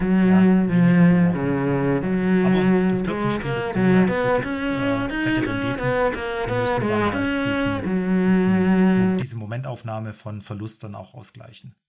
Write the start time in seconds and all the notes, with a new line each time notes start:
0.00 F#3
0.68 F3
1.34 C#3
2.01 F#3
3.07 G#3
3.41 A#3
3.74 F#3
4.08 B3
4.43 C#4
5.09 D#4
5.45 C#4
5.78 B3
6.14 A#3
6.48 B3
6.81 G#3
7.12 C#4
7.84 F#3